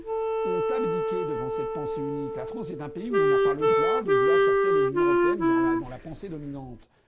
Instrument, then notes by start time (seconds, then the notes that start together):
clarinet
0.00 A4
3.11 G4
3.58 A4
4.06 G4
4.92 F4
5.36 E4